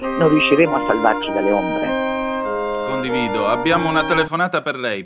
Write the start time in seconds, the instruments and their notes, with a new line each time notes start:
0.00 tuba C4, trombone G4, saxophone C5, oboe D#5
0.60 tuba D4, trombone F4, saxophone A#4, oboe F5
1.22 trombone D#4, tuba D#4, oboe G5
1.82 tuba C4, saxophone C5
2.43 tuba G#3, oboe F5
3.06 tuba A#3, trombone D4, saxophone A#4
3.68 tuba D#3, trombone C#4, oboe G5